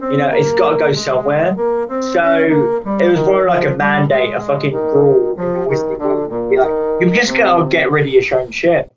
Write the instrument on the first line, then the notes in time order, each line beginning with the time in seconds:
bassoon
0.00 C4
0.30 A#3
0.93 G#3
1.56 A#3
1.88 C4
2.20 C#4
2.48 A#3
2.84 G3
3.13 D#3
3.45 F3
3.79 G3
4.08 G#3
4.71 D#3
5.37 F3
5.67 D#3
5.98 D3
6.28 A#2
6.61 D#3
7.25 C3